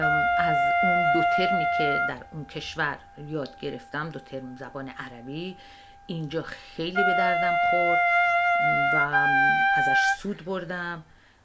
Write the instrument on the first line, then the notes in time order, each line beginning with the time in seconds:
trumpet
0.00 F5
2.13 G5
6.94 F5
9.11 G5